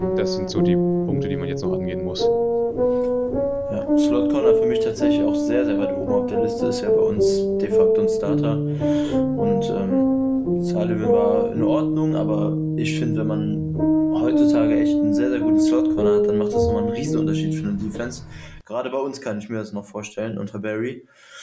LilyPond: \new Staff \with { instrumentName = "tuba" } { \time 4/4 \tempo 4 = 109 fis4 f4 cis4 fis4 | ais4 b4 cis'4 d'4 | a4 d'4. cis'8 b8 ais8 | b8 a8 g4 a4 d4 |
d'8 c'8 ais4 c'4 f4 | ais4 dis2.~ | dis4 dis'4 d'2 | dis'4 gis4 ais4 dis4 | }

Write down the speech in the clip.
das sind so die Punkte, die man jetzt noch angehen muss. Ja, Slot Corner für mich tatsächlich auch sehr, sehr weit oben auf der Liste, ist ja bei uns de facto ein Starter. Und ähm, Sullivan war in Ordnung, aber ich finde, wenn man heutzutage echt einen sehr, sehr guten Slot Corner hat, dann macht das nochmal einen Riesenunterschied für eine Defense. Gerade bei uns kann ich mir das noch vorstellen, unter Barry.